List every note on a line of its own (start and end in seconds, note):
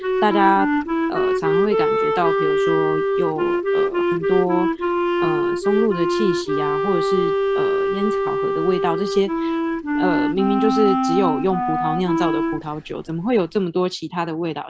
0.00 0.27 F#4
0.27 0.55 E4
0.55 0.83 D4
0.85 1.12 E4
1.12 1.40 F#4
1.40 1.68 G4
1.68 2.21 A4
2.21 3.33 G4
3.35 3.62 F4
3.62 3.90 G4
3.91 4.19 F4
4.20 4.46 G4
4.46 4.74 E4
4.78 5.61 F4
5.61 5.88 G4
5.88 6.44 F4
6.45 9.25 G4
9.25 9.81 E4
9.82 10.34 D4
10.34 11.46 C4
11.47 12.03 B3
12.04 12.60 E4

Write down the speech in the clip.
大家呃常常会感觉到，比如说有呃很多呃松露的气息啊，或者是呃烟草盒的味道这些。呃，明明就是只有用葡萄酿造的葡萄酒，怎么会有这么多其他的味道？